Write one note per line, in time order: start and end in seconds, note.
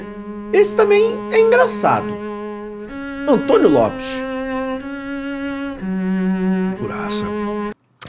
0.00 2.89 G#3
2.89 3.85 C#4
3.85 4.80 C4
4.80 5.77 C#4
5.80 6.76 F#3
6.76 7.72 G#3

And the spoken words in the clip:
esse também é engraçado. Antônio Lopes. Figuraça.